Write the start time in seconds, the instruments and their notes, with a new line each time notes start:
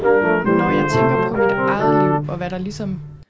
0.00 tuba G3, trombone A#3, horn D4, trumpet A#4
0.21 tuba F3, trombone A3
0.43 tuba E3, trombone G3, horn G4, trumpet C5
0.68 tuba D3, horn F4
0.89 tuba C3, trombone A3, horn E4
1.11 tuba F#3, horn F#4
1.33 tuba G3, trombone A#3, horn G4, trumpet A#4
1.56 trombone C4
1.76 tuba D3, trombone D4, horn F#4, trumpet A4